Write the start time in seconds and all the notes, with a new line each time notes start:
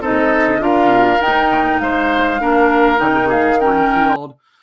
0.00 C4 D#4 A4 D#5
0.59 D4 F4 A#4 F5
1.20 D#4 G5
1.80 G#3 C5 F5
2.39 A#3 D4 A#4
2.96 D#3 D#4 G5
3.28 G#4 F5
3.60 C#4 A#4 G5